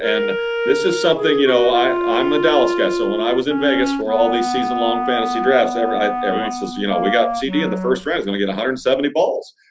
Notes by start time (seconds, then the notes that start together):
0.00 A#4
1.16 G#4
1.44 F#4
1.72 F4
3.45 C#4
4.05 B3
6.86 A#3
7.44 F#3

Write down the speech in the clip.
Yeah. And this is something, you know, I, I'm a Dallas guy. So when I was in Vegas for all these season long fantasy drafts, every, I, everyone right. says, you know, we got CeeDee in the first round. He's going to get 170 balls.